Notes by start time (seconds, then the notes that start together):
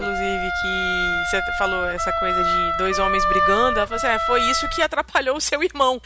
0.00 F5
1.96 E5
2.89 D5
3.89 E5